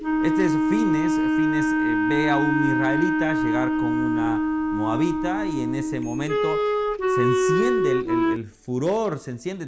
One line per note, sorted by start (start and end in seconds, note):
0.00 6.26 D#4
6.26 6.96 G#4
6.98 8.03 F#4
8.04 8.36 E4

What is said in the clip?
Este es Fines. Fines eh, ve a un israelita llegar con una moabita y en ese momento se enciende el, furor, se enciende.